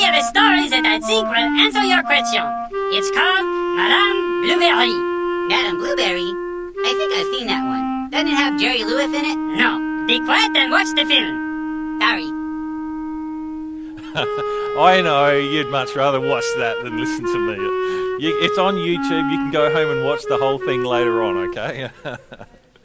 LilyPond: \new Staff \with { instrumentName = "clarinet" } { \time 4/4 \tempo 4 = 89 ais8 d'8 dis'8 a8 d'8 c'8 ais4 | g'4 f'2.~ | f'2 g'4 c'4 | d'4 dis'2.~ |
dis'1~ | dis'4 gis'2. | ais'4 dis'8 f'8 fis'4 gis'4 | cis'4 ais'4 gis'8 fis'8 f'4 | }